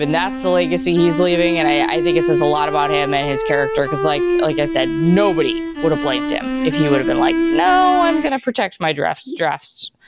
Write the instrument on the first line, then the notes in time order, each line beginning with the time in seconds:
viola
0.00 C4
0.95 D4
1.30 E4
1.91 F4
2.54 G4
3.19 A4
3.85 G4
4.15 F4
4.49 E4
5.75 D4
6.39 C4
6.70 D4
7.02 E4
7.64 D4